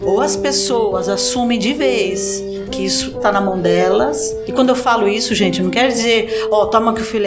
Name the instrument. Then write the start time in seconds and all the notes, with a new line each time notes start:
tuba
0.00 G3
0.89 B3
1.77 G3
2.67 C4
3.13 B3
3.61 A3
4.47 B3
5.40 C4
5.84 A#3
6.26 A3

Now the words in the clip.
Ou as pessoas assumem de vez que isso está na mão delas. E quando eu falo isso, gente, não quer dizer, ó, oh, toma que o filho